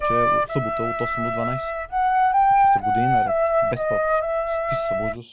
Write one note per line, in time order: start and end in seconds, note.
0.00 0.46 D5
0.48 1.88 E5
1.89 2.32 F#5
2.32 2.79 G5
2.80 3.27 F#5
3.27 3.74 E5
3.75 4.21 D#5
4.21 5.14 E5